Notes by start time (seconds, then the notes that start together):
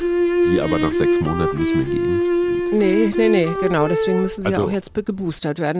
0.00 F4
0.62 D#4
0.91 F4
1.25 G4
1.57 E4
1.85 F4
2.81 E4
3.12 F4
3.44 G4
3.76 A4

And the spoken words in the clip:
Die aber nach sechs Monaten nicht mehr geimpft sind. Nee, nee, nee, genau. Deswegen müssen sie Also- ja auch jetzt geboostert werden.